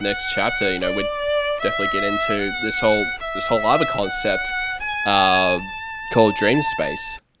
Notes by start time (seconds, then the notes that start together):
0.00 F#5
0.81 D5
1.59 E5
2.38 F#5
3.20 E5
4.03 F#5
4.80 G#5
5.58 A5